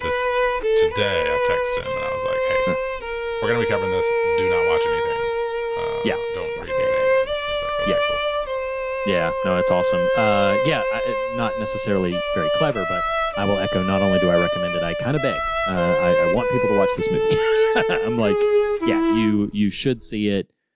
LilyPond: \new Staff \with { instrumentName = "violin" } { \time 4/4 \tempo 4 = 99 b'4 a'8 b'4. c''4~ | c''4 ais'2.~ | ais'2. c''4 | d''2 c''2~ |
c''1 | d''4 e''4 d''2~ | d''4 e''4 c''4 b'4 | a'2 gis'4 e'4 | }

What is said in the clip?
this today, I texted him and I was like, Hey, Huh. we're going to be covering this. Do not watch anything. Uh, Yeah. don't Yeah, read yeah, anything. yeah. And he's like, okay, cool. Yeah, no, it's awesome. Uh, yeah, I, not necessarily very clever, but I will echo. Not only do I recommend it, I kind of beg. Uh, I, I want people to watch this movie. I'm like, yeah, you you should see it.